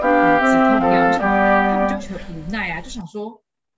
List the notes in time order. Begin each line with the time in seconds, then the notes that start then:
0.00 B3 D4 G4 F5
0.39 C4 E5
0.79 F3 A4 F5
1.18 G3 B3 G4 D5